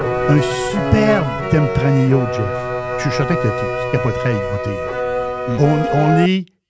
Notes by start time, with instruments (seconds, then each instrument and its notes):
0.00 double bass B2, cello F#4, violin B4, flute D#5
0.36 flute E5
0.54 flute F#5
0.71 double bass C#3, cello G#4, flute E5
1.05 violin C#5
1.23 violin B4
1.39 double bass F#3, cello F#4, violin A#4
2.09 double bass B2, violin B4, flute D#5
4.91 double bass B3
5.57 double bass A#3, cello G#4, flute F5
5.97 double bass G#3